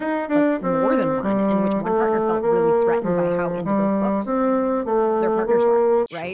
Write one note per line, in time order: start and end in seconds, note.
0.00 0.28 D#4
0.28 0.59 D4
0.62 1.22 C4
1.22 1.83 G3
1.83 2.41 A3
2.41 3.02 A#3
3.03 3.63 F3
3.64 4.25 G3
4.25 4.85 C4
4.85 5.45 A3
5.46 6.06 A#3